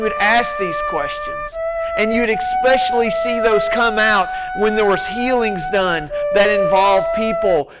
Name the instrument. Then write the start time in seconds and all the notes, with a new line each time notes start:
flute
0.00 D5
1.51 E5
2.29 F#5
3.03 E5
3.80 F#5
6.09 D5
6.83 E5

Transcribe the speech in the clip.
would ask these questions. And you'd especially see those come out when there was healings done that involved people